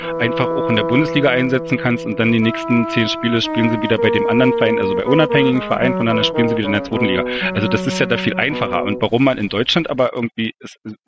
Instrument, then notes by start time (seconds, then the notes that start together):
bassoon
0.00 E3
2.39 E4
3.42 D#4
3.95 A#3
5.03 B3
5.27 A#3
5.52 G#3
5.80 F#3
6.07 E3
6.32 D#3
6.61 C#3
6.89 B2
7.40 F#3
8.47 B2